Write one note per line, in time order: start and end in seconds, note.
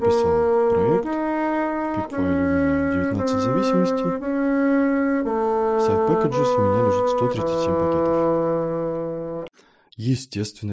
0.00 1.02 A#3
1.02 2.08 D#4
2.10 3.15 C#4
3.17 4.20 C4
4.20 5.24 C#4
5.24 6.29 A3
6.30 7.35 B3
7.36 9.46 E3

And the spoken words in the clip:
писал проект, в pip-файле у меня 19 зависимостей, в site packages у меня лежит 137 пакетов. Естественно,